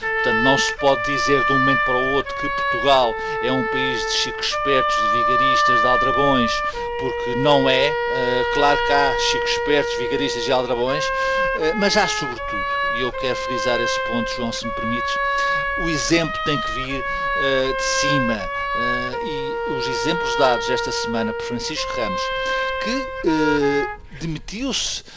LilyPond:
\new Staff \with { instrumentName = "oboe" } { \time 4/4 \tempo 4 = 80 a'4 d''2 cis''4 | a'2 d''2~ | d''4 ais'2.~ | ais'2~ ais'8 c''4 gis'8~ |
gis'8 cis''4 c''2 cis''8~ | cis''4. dis''4 cis''4 c''8~ | c''8 cis''4 ais'2~ ais'8~ | ais'4 c''2 ais'8 gis'8 | }